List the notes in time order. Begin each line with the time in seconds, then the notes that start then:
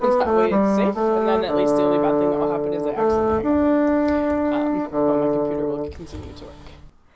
0.00 B3
0.24 A3
0.49 G3
0.94 A3
1.47 D3
2.95 A3
3.41 D4
4.90 D3